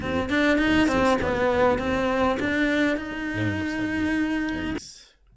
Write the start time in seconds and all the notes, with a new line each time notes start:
0.01 C4
0.29 D4
0.58 D#4
0.87 C4
1.21 B3
1.78 C4
2.39 D4
2.96 D#4